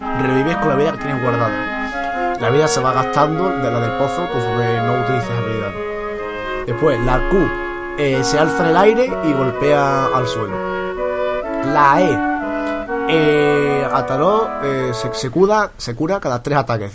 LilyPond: <<
  \new Staff \with { instrumentName = "flute" } { \time 4/4 \tempo 4 = 126 gis'4 dis''2. | f''4 fis''2 f''4~ | f''4 fis''4 f''4 dis''4~ | dis''2 cis''2~ |
cis''4 fis''2 e''4 | dis''8 cis''2~ cis''8 d''4 | e''4 fis''4 e''4 fis''8 e''8 | d''2. cis''4 | }
  \new Staff \with { instrumentName = "oboe" } { \time 4/4 dis'2 gis'2~ | gis'4 cis''4 dis''4 cis''4~ | cis''1~ | cis''4 c''4 gis'2~ |
gis'4 fis'2 ais'4 | b'2 ais'4 b'4 | a'8 g'8 fis'4 b'4 fis'4~ | fis'2 e'2 | }
  \new Staff \with { instrumentName = "clarinet" } { \time 4/4 c'4 ais4 c'8 cis'8 dis'8 c'8 | cis'8 f'8 ais'4 gis'2~ | gis'4 fis'4 gis'4 ais'4 | gis'4. fis'8 f'2~ |
f'4 cis'2 fis'4~ | fis'4 gis'4 fis'2 | e'4 d'2 cis'4 | b2. a4 | }
  \new Staff \with { instrumentName = "bassoon" } { \time 4/4 gis4 g4 gis8 ais8 c'8 gis8 | cis'8 c'8 ais4 c'4 cis'4 | c'4 ais4 gis4 fis4 | gis4 gis,4 cis2~ |
cis4 ais2 fis4 | b4 e4 fis4 b4 | cis'4 d'4 gis4 ais4 | b2 gis4 a4 | }
>>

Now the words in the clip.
revives con la vida que tienes guardada. La vida se va gastando de la del pozo conforme no utilices habilidades. Después, la Q eh, se alza en el aire y golpea al suelo. La E. Eh, Ataró eh, se, cura, se cura cada tres ataques.